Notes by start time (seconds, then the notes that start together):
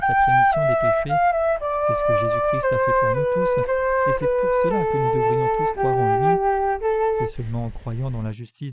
0.00 G5
0.52 E5
1.08 F5
1.32 E5
1.60 D5
2.62 C5
3.14 B4
3.67 C5
4.20 B4
4.70 A4
5.76 G4
6.80 A4